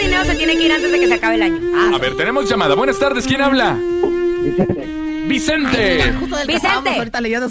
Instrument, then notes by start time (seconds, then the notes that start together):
viola
0.00 D4
0.41 E4
0.79 F4
1.22 E4
1.60 F4
2.01 G4
3.20 C4
3.59 F4
4.80 D#4
5.60 C4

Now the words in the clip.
dinero se tiene que ir antes de que se acabe el año. Ah, A ver, tenemos llamada. Buenas tardes, ¿quién habla? Vicente. Vicente. Justo del Vicente. ahorita leyendo